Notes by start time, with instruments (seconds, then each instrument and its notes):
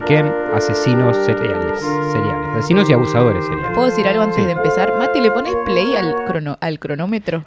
0.00 tuba A#3, trombone D4, horn F4, trumpet A#4
0.47 tuba A3
0.90 tuba G3, horn G4
1.37 horn A4
1.79 tuba D3, trombone F4, horn A#4
2.71 tuba D#3, trombone G4, trumpet C5
3.62 tuba F3, trombone F4, horn A4
4.52 tuba A3, horn C5, trumpet F5
5.45 tuba A#3, horn A#4, trumpet C#5
5.91 trombone F#4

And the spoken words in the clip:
Ken, asesinos seriales. Seriales, asesinos y abusadores seriales. ¿Puedo decir algo antes Sí. de empezar? Mati, ¿le pones play al, crono, al cronómetro?